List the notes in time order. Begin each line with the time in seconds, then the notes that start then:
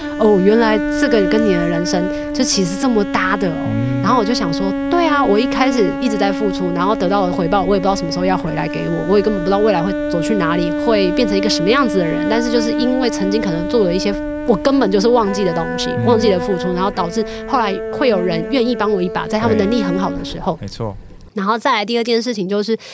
0.00 D4
2.51 C#4
8.46 D4
15.25 B3
16.95 A3
19.44 C#4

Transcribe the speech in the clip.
哦，原来这个跟你的人生就其实这么搭的哦。嗯、然后我就想说，对啊，我一开始一直在付出，然后得到的回报，我也不知道什么时候要回来给我，我也根本不知道未来会走去哪里，会变成一个什么样子的人。但是就是因为曾经可能做了一些我根本就是忘记的东西，忘记了付出，然后导致后来会有人愿意帮我一把，在他们能力很好的时候，没错。然后再来第二件事情，就是